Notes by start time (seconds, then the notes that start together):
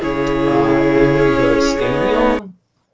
0.00 C#3 E4 G#4 C#5
1.17 C#4
1.79 B3 D#4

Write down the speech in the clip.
uh, in the stadium